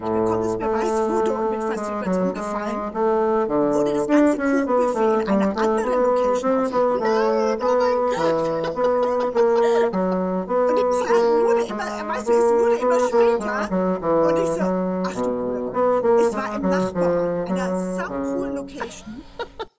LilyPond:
\new Staff \with { instrumentName = "bassoon" } { \time 4/4 \tempo 4 = 103 a,4 a2 gis8 fis8 | gis4 a4 d4 d'8 cis'8 | b8 a8 g8 a8 b4 c'8 b8 | a4 b4 e4 b4 |
ais4 fis4 b4 ais4 | gis4 ais4 b8 ais8 gis8 fis8 | e4 fis4 b,4 b8 ais8 | gis8 fis8 f4 fis4 cis4 | }